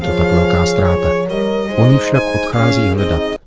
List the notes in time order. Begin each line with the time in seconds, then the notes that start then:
0.00 F3 G#4 C#5 F5
0.84 C#5
1.27 G3 A#4 D#5
1.68 G#3 D#4 C5
2.13 G#5
2.52 C#4 G#4 F5
2.95 C4 D#4 D#5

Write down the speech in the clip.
to tak velká ztráta. On ji však odchází hledat,